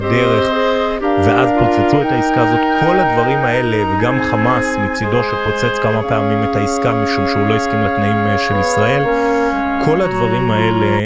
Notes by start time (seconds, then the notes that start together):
0.00 C4 G4 C5 D#5
0.51 G#4
0.99 D4 G4 A#4 F5
1.54 F4
1.97 D#4 G5
3.51 A#5
3.98 G#4 G#5
4.04 C4
5.01 G#3 G#4 C5
5.99 C#4 C#5 F5
8.49 B3
9.03 A#3 C#4
9.51 G#3
10.01 F#3 F#4 A#5
10.52 F4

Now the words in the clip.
דרך. ואז פוצצו את העסקה הזאת כל הדברים האלה וגם חמאס מצידו שפוצץ כמה פעמים את העסקה משום שהוא לא הסכים לתנאים אה, של ישראל. כל הדברים האלה